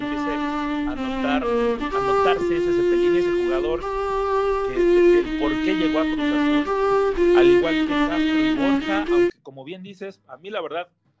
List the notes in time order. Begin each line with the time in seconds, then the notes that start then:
0.00 D4
0.96 C4
1.42 A#3
1.80 D4
1.91 G4
2.37 F4
3.80 G4
4.75 F4
5.25 D#4
6.17 D4
6.65 G4
7.16 F4
7.63 D#4
7.88 D4
8.10 D#4
8.56 C#4
8.80 D#4
9.07 F4